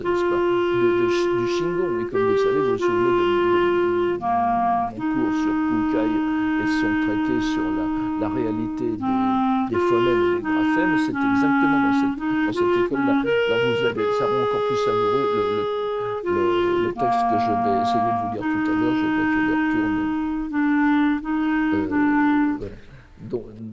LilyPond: \new Staff \with { instrumentName = "clarinet" } { \time 4/4 \tempo 4 = 85 f'2. g'4 | f'2 ais4 dis'4~ | dis'1~ | dis'8. c'4 f'4 dis'4 cis'16~ |
cis'4~ cis'16 dis'8 f'8 cis'8 ais'4 gis'16~ | gis'2. f'4 | ais2 dis'2~ | dis'4 d'4 dis'4 d'4 | }